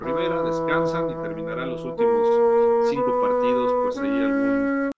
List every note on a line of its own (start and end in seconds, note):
0.02 1.96 E3
1.96 2.93 A#3
2.93 3.92 B3
3.94 4.92 C#4